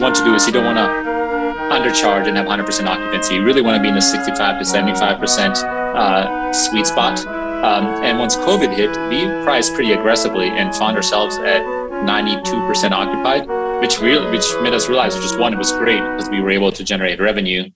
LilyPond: <<
  \new Staff \with { instrumentName = "flute" } { \time 4/4 \tempo 4 = 116 ais'4 dis''4 f''4 g''4~ | g''4 dis''2 f''4~ | f''4 fis''4 dis''4. e''8 | fis''4 gis''4 e''4 fis''4~ |
fis''4 gis''2 e''4 | gis''4 a''2 gis''4 | a''4 gis''4 fis''4 e''8 dis''8 | cis''2 b'2 | }
  \new Staff \with { instrumentName = "oboe" } { \time 4/4 f'4 g'4 ais'2~ | ais'4 c''2 gis'4~ | gis'4 ais'4 fis'2 | b'2. cis''4 |
b'2. cis''4~ | cis''1~ | cis''2. b'4~ | b'4 ais'4 fis'2 | }
  \new Staff \with { instrumentName = "clarinet" } { \time 4/4 d'4 dis'4. d'8 dis'4~ | dis'2. cis'4~ | cis'2 b4. cis'8 | dis'4 e'8 dis'8 e'2 |
dis'4 e'2.~ | e'4 fis'2 f'4 | fis'4 f'4 fis'4 gis'4~ | gis'4 fis'8 e'8 dis'2 | }
  \new Staff \with { instrumentName = "bassoon" } { \time 4/4 ais8 gis8 g8 dis8 ais4 dis4~ | dis4 gis2 cis'4 | cis4 fis4 b,4 b4~ | b4 e8 fis8 gis4 a4 |
b4 e2 a4~ | a8 gis8 fis8 gis8 a8 b8 cis'4 | fis4 cis'4 ais4 gis8 fis8 | e4 fis4 b,2 | }
>>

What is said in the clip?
want to do is you don't want to undercharge and have 100% occupancy. You really want to be in the 65 to 75% uh, sweet spot. Um, and once COVID hit, we priced pretty aggressively and found ourselves at 92% occupied, which really which made us realize just one, it was great because we were able to generate revenue